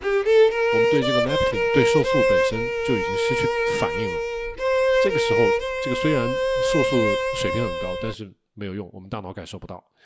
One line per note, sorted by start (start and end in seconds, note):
0.02 0.25 G4
0.25 0.50 A4
0.50 1.01 A#4
1.01 1.27 D5
1.28 1.53 C5
1.53 2.03 A#4
2.03 2.51 C5
2.51 4.54 A#4
4.58 5.08 C5
5.08 5.59 A#4
5.59 8.13 C5